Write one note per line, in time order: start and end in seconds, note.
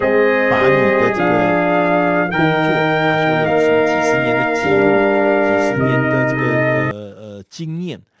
0.00 0.58 G#3
0.00 1.12 C4
0.00 2.28 G#4
0.00 1.16 D#5
0.59 1.15 G3
1.15 2.31 F3
1.15 2.31 D4
1.15 2.31 F5
2.31 3.45 D#3
2.31 4.62 D#4
2.31 6.36 A#4
2.31 3.45 G5
3.45 4.61 A#3
3.45 5.76 F5
4.62 5.74 G3
4.62 5.78 D4
5.74 6.90 C3
5.74 6.91 D#4
5.74 6.91 D#5
6.36 6.91 A4